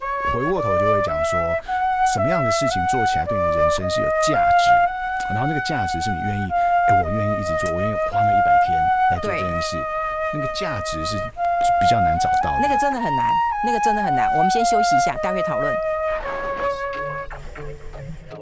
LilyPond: \new Staff \with { instrumentName = "flute" } { \time 4/4 \tempo 4 = 111 cis''4 d''4 e''4 fis''4 | e''4 fis''4 d''4 dis''4 | f''4 fis''2. | f''4 dis''2 f''4 |
fis''4 dis''2.~ | dis''4 f''4. fis''8 gis''4 | ais''4 gis''4 fis''4 f''4 | dis''2 cis''2 | }